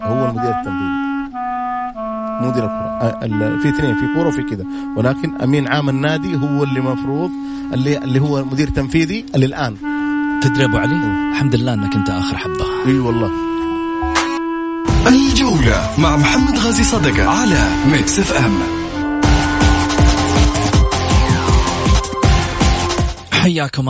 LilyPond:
\new Staff \with { instrumentName = "clarinet" } { \time 4/4 \tempo 4 = 92 a8 b8 cis'4 b4 a4~ | a4 d'2 cis'4~ | cis'1~ | cis'2. d'4~ |
d'2 cis'4 fis'4 | e'1 | a8 d'4 cis'8 d'2 | e'4 d'2. | }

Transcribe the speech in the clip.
هو المدير التنفيذي. مدير الكرة. في اثنين في كورة وفي كذا ولكن أمين عام النادي هو اللي مفروض اللي اللي هو مدير تنفيذي اللي الآن. تدري أبو علي؟ م. الحمد لله إنك أنت آخر حبة. إي والله. الجولة مع محمد غازي صدقة على ميكس إف إم. حياكم